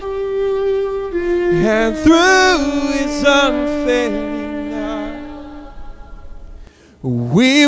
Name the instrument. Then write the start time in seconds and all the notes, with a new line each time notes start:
viola
0.00 G4
1.12 F4
1.72 D#4
2.25 D4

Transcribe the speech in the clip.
and through his unfailing love, we